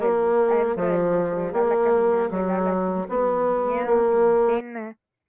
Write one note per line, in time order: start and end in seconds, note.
0.00 0.76 A#3
0.76 1.52 F3
1.52 2.29 A#3
2.30 3.07 F#3
3.08 3.85 B3
3.85 4.61 A#3